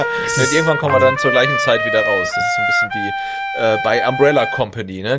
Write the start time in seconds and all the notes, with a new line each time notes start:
0.00 A#4
0.88 C5
1.15 D5
1.73 D#5
2.31 F5
2.90 G5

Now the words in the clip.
es ist irgendwann kommen wir dann zur gleichen Zeit wieder raus. Das ist so ein bisschen wie äh, bei Umbrella Company, ne?